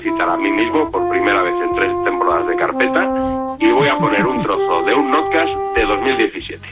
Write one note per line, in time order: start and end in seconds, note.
0.00 0.90 E4
0.91 2.68 F4
2.68 3.57 C4
3.57 4.46 D4
4.52 6.28 G4